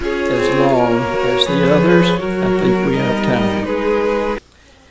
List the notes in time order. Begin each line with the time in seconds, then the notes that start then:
0.00 C#4 F4 G#4 C#5
0.37 C4
0.72 A#3 A#4
1.09 F#4
1.45 F3 G#4 B4
2.18 F#3 F#4 A#4
2.91 G3 D#4 D#5
3.63 G#3 G#4 B4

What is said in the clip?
as long as the others. I think we have time.